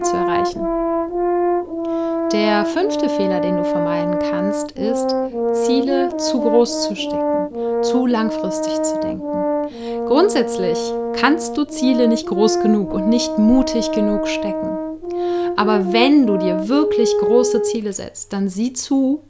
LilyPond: \new Staff \with { instrumentName = "horn" } { \time 4/4 \tempo 4 = 108 f'4 e'4 f'4 e'4~ | e'4 d'2.~ | d'8 c'4 ais4 f'8 dis'8 d'8 | dis'8 d'4 ais4 dis'4.~ |
dis'8 d'4 ais2~ ais8~ | ais4 dis'4 f'4 dis'4~ | dis'2. f'4 | fis'8 f'8 dis'4 gis'2 | }